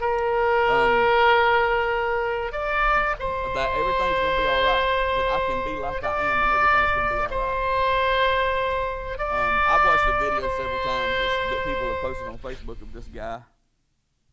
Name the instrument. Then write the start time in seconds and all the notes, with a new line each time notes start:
oboe
0.00 A#4
2.51 D5
3.19 C5
6.02 D5
7.30 C5
9.18 D5
10.41 C5